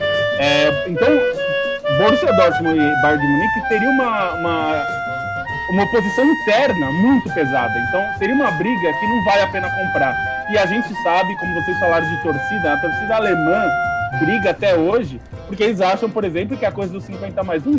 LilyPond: \new Staff \with { instrumentName = "clarinet" } { \time 4/4 \tempo 4 = 132 d''4 cis''4 b'4 cis''4 | d''4 e''8 fis''16 g''16 fis''4 a''4 | g''4 f''2. | ais''1 |
g''2 gis''4 ais''4~ | ais''4 g''2 gis''4 | ais''4 gis''2 g''4~ | g''4 f''2 g''4 | }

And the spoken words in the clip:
É, então, Borussia Dortmund e Bayern de Munique teria uma, uma uma oposição interna muito pesada. Então, seria uma briga que não vale a pena comprar. E a gente sabe, como vocês falaram de torcida, a torcida alemã briga até hoje, porque eles acham, por exemplo, que a coisa dos 50 mais 1